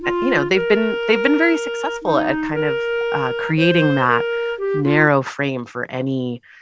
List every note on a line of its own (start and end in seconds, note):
0.00 0.51 F4
0.53 2.02 A#4
2.02 2.52 D#4
2.52 3.54 A#4
3.57 4.08 C5
4.08 4.58 A#4
4.58 4.83 G4
4.83 5.08 F4